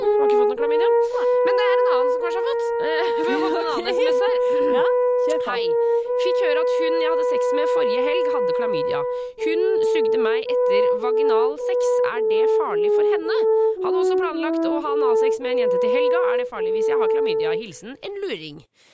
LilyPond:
\new Staff \with { instrumentName = "horn" } { \time 4/4 \tempo 4 = 109 gis'4 ais'4 b'2 | ais'2. b'4~ | b'2 ais'4 b'4~ | b'1~ |
b'4 a'2 b'4 | a'4 b'4 a'4 gis'4 | a'4 fis'4 e'4 a'4 | b'2 a'2 | }